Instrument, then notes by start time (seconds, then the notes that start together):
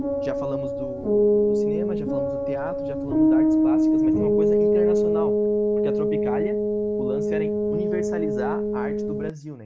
tuba
0.00 C#4
1.03 G#3
2.05 C#4
3.10 D#4
4.14 G#3